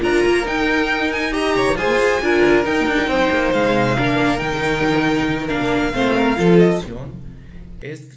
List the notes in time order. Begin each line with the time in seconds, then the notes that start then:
0.00 D4 F4 A#4 A#5
0.25 A#3
0.45 D#4 G5
1.12 G#5
1.31 G4 D#5 A#5
1.55 C#5
1.75 F4 G#4 C5 G#5
2.21 D4 F4 A#4
2.64 D#4 G5
2.87 D4
3.07 C4 C5
3.31 A#3
3.52 G#3 F5
3.96 A#3 D4 A#4
4.37 D#3 D#4 G5
5.48 A#3 D4 F5
5.93 A3 C4 C5
6.16 A#4
6.36 F3 F4 A4
6.58 D#5